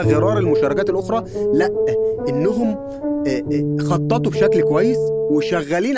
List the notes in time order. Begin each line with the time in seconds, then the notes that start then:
0.01 A2
0.43 A3
0.64 G#3
0.86 F#3
1.33 G#3
1.74 A3
2.18 B3
2.59 C#4
3.01 D4
3.46 D3
4.33 A3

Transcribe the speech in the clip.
غرار المشاركات الأخرى. لا إنهم آه، آه، خططوا بشكل كويس وشغالين